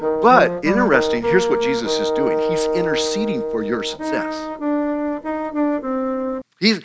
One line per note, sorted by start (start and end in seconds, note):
0.00 0.29 D#3
0.29 0.60 F3
0.64 0.90 G3
0.90 1.20 D#3
1.21 1.82 A#3
1.83 3.97 D#3
3.98 4.59 D#4
4.59 5.20 D4
5.23 5.53 D#4
5.53 5.81 D4
5.81 6.42 C4